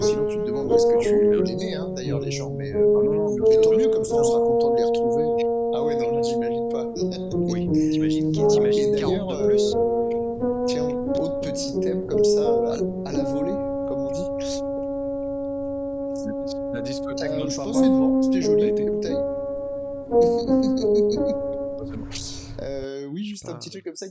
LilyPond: \new Staff \with { instrumentName = "tuba" } { \time 4/4 \tempo 4 = 88 gis4 ais8 gis8 fis4 cis4 | gis4 a4 ais2~ | ais2~ ais16 fis8 f8 dis8.~ | dis16 gis4 fis8 gis8 ais4 b8.~ |
b16 cis'4 fis8 gis8 ais8 fis8 cis'8.~ | cis'1~ | cis'2 c'4 gis4 | cis'4. ais8 c'8 gis8 cis'4 | }